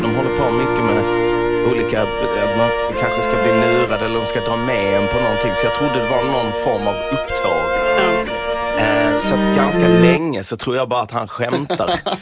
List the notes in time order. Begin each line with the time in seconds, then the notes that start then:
0.00 A#2 D4 F4 A#4
1.95 A#3 F4 A#4 D5
2.91 A3 C5 F5
3.87 A#3 A#4 D5
6.81 D#5
7.27 C5 F5
7.77 A3
8.25 A#3 A#4 D5
8.74 D4
9.20 G3 D#4 D#5
9.69 F3 F4 A4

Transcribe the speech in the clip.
De håller på mycket med olika, att man kanske ska bli lurad eller de ska dra med en på någonting. Så jag trodde det var någon form av upptåg. Ja. Okej. Eh, så att ganska länge så tror jag bara att han skämtar.